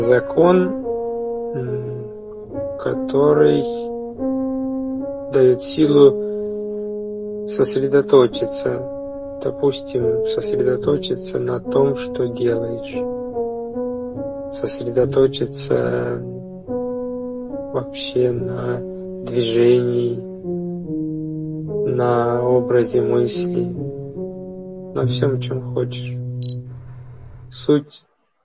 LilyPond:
\new Staff \with { instrumentName = "tuba" } { \time 4/4 \tempo 4 = 72 cis'8 c'8 ais4 gis4 cis'8 c'8 | ais4 c'4 cis'4 gis4~ | gis2 cis'2 | a8 gis8 fis4 b4 cis'8 b8 |
ais8 b8 cis'4 cis4 fis4 | b4 cis'4 fis2~ | fis8 f8 dis4 gis8 ais8 b8 gis8 | f8 cis8 fis4 b,2 | }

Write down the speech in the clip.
закон, который дает силу сосредоточиться, допустим, сосредоточиться на том, что делаешь, сосредоточиться вообще на движении, на образе мысли, на всем, чем хочешь. Суть